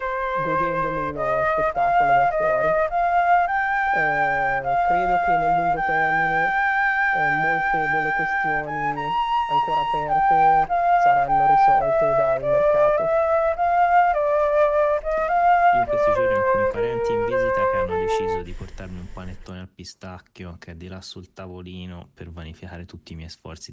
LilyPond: \new Staff \with { instrumentName = "flute" } { \time 4/4 \tempo 4 = 104 c''2 dis''4 f''4 | dis''4 f''4 g''2 | f''2 g''2~ | g''2. gis''8 ais''8~ |
ais''4. g''4 f''4 g''8~ | g''8 e''4 d''4 e''4 f''8~ | f''8 d''4. dis''8 f''4 d''8 | c''4 ais'4 c''4 a'4 | }